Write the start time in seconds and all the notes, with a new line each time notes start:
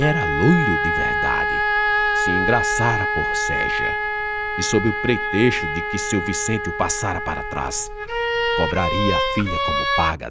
0.00 G#4
8.08 A#4
8.74 C5
9.45 C#5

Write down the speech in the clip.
era loiro de verdade, se engraçara por Ségia, e sob o pretexto de que seu Vicente o passara para trás, cobraria a filha como paga